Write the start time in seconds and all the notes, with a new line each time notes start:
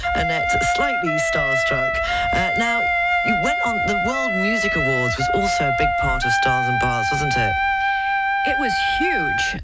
0.02 F5
1.05 E5
2.07 F5
4.12 E5
5.19 F5
6.21 G5